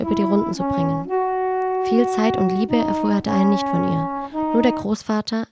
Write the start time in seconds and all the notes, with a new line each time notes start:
0.00 E4
0.54 C#4
1.05 F#4
2.66 D#4
3.21 C#4
4.29 D#4